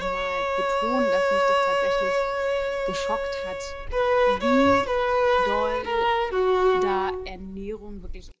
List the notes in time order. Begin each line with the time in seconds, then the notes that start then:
0.00 C#5
3.91 B4
4.40 C#5
4.86 B4
5.84 A#4
6.31 F#4